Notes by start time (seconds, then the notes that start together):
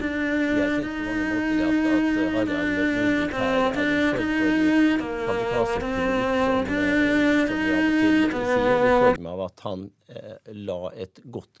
0.00 D4
0.82 D#4
2.46 D4
3.31 C4
3.74 D4
4.17 D#4
4.99 A#3
5.81 C4
6.68 D4
7.47 D#4
8.31 B3